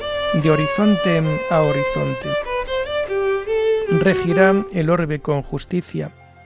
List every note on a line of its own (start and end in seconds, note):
0.00 0.41 D5
0.42 0.81 C#5
0.81 1.22 D5
1.22 2.23 C5
2.23 2.43 D5
2.45 2.65 B4
2.66 2.86 C5
2.86 3.06 D5
3.08 3.46 G4
3.46 3.86 A4
3.86 4.06 G4
4.09 4.28 F#4
4.28 4.69 G4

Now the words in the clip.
de horizonte a horizonte. regirá el orbe con justicia